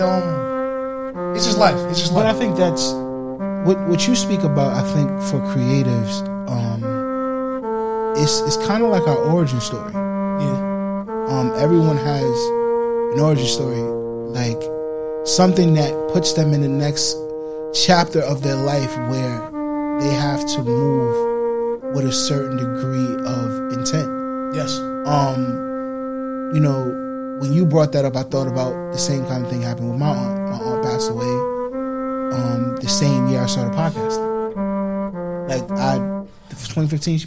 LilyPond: \new Staff \with { instrumentName = "bassoon" } { \time 4/4 \tempo 4 = 53 c'4 f4 c4 g4~ | g2 c'8. a4 ais16~ | ais16 gis8 g4 a4 ais4 ais,16~ | ais,8. dis2.~ dis16~ |
dis16 dis'4 d'4 ais4 c'8.~ | c'1~ | c'4 f4. g8 a8 b8 | c'4 g4 a8 g8 f8 g8 | }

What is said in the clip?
um it's just life. It's just life. But I think that's what what you speak about. I think for creatives, um, it's it's kind of like our origin story. yeah. Um, everyone has an origin story, like something that puts them in the next chapter of their life where they have to move with a certain degree of intent. Yes. um, you know, when you brought that up, I thought about the same kind of thing happened with my aunt. My aunt passed away um, the same year I started podcasting. Like I, 2015, she